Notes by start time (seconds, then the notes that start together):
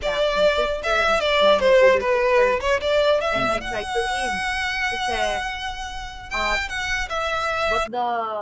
0.02 D5
0.83 E5
1.20 D5
1.59 C5
1.99 B4
2.60 C#5
2.81 D5
3.21 E5
3.61 F#5
6.29 G5
6.69 F#5
7.09 E5